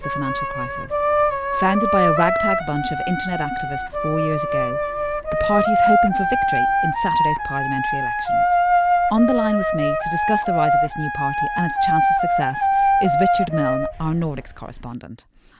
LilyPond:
\new Staff \with { instrumentName = "flute" } { \time 4/4 \tempo 4 = 138 cis''2 d''4 cis''4 | d''4 e''4 fis''2~ | fis''4 d''2. | dis''4 f''4 g''2 |
ais''4 gis''2 f''4~ | f''4 dis''2 gis''4 | f''4 gis''2 g''4 | f''8 g''16 gis''16 g''4 f''4 dis''4 | }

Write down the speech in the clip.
the financial crisis. Founded by a ragtag bunch of internet activists four years ago, the party is hoping for victory in Saturday's parliamentary elections. On the line with me to discuss the rise of this new party and its chance of success is Richard Milne, our Nordics correspondent.